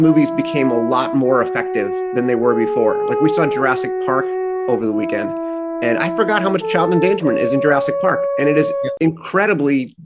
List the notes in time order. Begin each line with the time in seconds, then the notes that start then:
0.01 E4
1.21 F#4
2.41 G#4
3.61 F#4
4.81 E4
6.60 A4
7.22 C#5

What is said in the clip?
movies became a lot more effective than they were before. Like we saw Jurassic Park over the weekend, and I forgot how much child endangerment is in Jurassic Park, and it is Yeah. incredibly